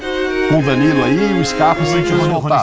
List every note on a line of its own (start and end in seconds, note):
0.00 0.58 D#4
0.00 0.57 F#4
0.00 0.28 C5
0.00 0.58 F#5
0.28 0.58 A#4
0.57 1.15 C4
0.57 1.15 D#4
0.57 1.75 G#4
0.57 1.17 G#5
1.15 1.44 C#4
1.15 1.46 C#4
1.15 2.32 F5
1.44 1.73 C4
1.44 1.75 D#4
1.75 2.02 A#3
1.75 2.32 F4
1.75 2.04 C#5
2.02 2.31 G#3
2.02 2.32 C5